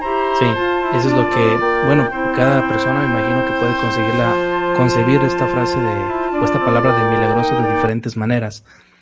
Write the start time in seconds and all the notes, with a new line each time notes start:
0.00 E4 G4 C5 A#5
0.54 F4 A5
0.81 E4
1.03 D4 D5
1.31 C4
1.59 A#3 G5
2.10 C4 E4 C5
4.21 F3 F4 A5
5.78 F4
6.07 E4
6.31 D4 D5
6.59 C4
6.82 A#3 G5
7.36 D#4 D#5
7.62 D5